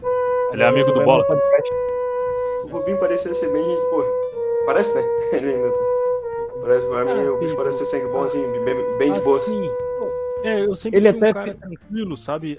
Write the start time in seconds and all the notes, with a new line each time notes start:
0.02 B4
0.57 C5
1.07 C#5
1.59 B4
2.70 C#5
3.26 B4
4.32 A#4
5.43 B4
6.22 A#4
6.49 B4